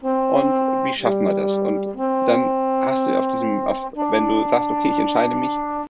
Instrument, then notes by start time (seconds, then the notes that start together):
saxophone
0.00 C4
0.96 G3
1.94 C4
3.92 D4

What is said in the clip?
und wie schaffen wir das? Und dann hast du auf diesem, auf, wenn du sagst, okay, ich entscheide mich